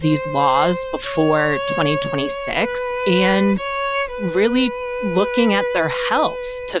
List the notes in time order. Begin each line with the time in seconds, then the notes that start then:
0.01 C5
1.02 C#5
2.53 B4
3.57 C#5
4.07 B4